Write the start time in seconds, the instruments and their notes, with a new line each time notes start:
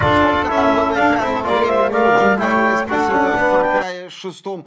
0.00 double bass D4, trombone F4, saxophone A4, clarinet D5
0.48 double bass C#4, trombone E4, clarinet E5
0.94 trombone D4, double bass D4, clarinet F5
1.20 double bass C4, trombone E4, clarinet E5
1.44 double bass A#3, trombone F4, saxophone A#4, clarinet D5
1.66 saxophone C5, clarinet E5
1.90 double bass A3, trombone A#4, saxophone D5, clarinet F5
2.18 double bass G3
2.37 double bass A3, trombone E4, saxophone C#5, clarinet G5
2.88 double bass D4, trombone F#4, saxophone A4, clarinet F#5
3.08 double bass C#4, trombone D4
3.35 double bass B3, saxophone B4
3.61 clarinet G5